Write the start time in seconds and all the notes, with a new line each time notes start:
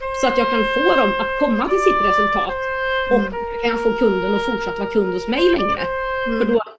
0.00 C5
1.66 D5
2.48 C5
3.31 A#4
5.35 C5
5.57 D5
5.77 C5